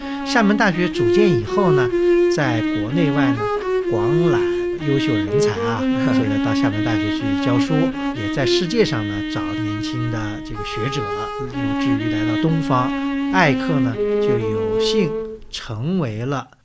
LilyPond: \new Staff \with { instrumentName = "viola" } { \time 4/4 \tempo 4 = 125 cis'4. dis'8 f'4 fis'4 | f'4 dis'4 cis'4 gis'8 fis'8 | f'2 dis'4 gis8 ais8 | c'4 cis'4 dis'4 cis'4 |
c'8 cis'8 dis'8 f'8 dis'2~ | dis'2 gis'2 | cis'4 dis'4 cis'2 | c'4 gis4 a2 | }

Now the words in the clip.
厦门大学组建以后呢，在国内外呢广揽优秀人才啊，这个到厦门大学去教书，也在世界上呢找年轻的这个学者，有志于来到东方。艾克呢就有幸成为了